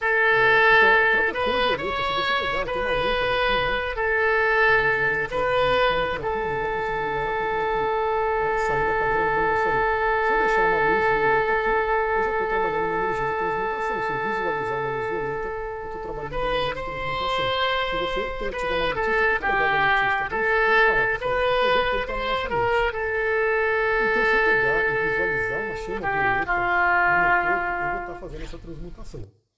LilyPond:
\new Staff \with { instrumentName = "oboe" } { \time 4/4 \tempo 4 = 68 a'4. b'8 cis''4 b'4~ | b'8 a'4. b'4 a'4~ | a'1~ | a'1~ |
a'2~ a'8 b'8 c''4~ | c''4 b'8 a'8 g'4 a'4 | b'4 c''8 ais'8 a'2~ | a'4. g'8 f'2 | }